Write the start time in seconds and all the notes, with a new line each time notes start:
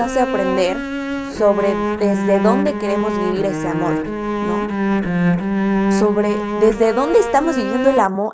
0.00 C4
0.65 C#4
1.37 G#3
1.98 G3
2.68 G#3
3.37 D#3
4.05 G#3
4.69 G3
5.04 F3
5.39 G3
6.05 G#3
6.73 A#3
7.37 C4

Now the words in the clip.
hace aprender sobre desde dónde queremos vivir ese amor, ¿no? Sobre desde dónde estamos viviendo el amor,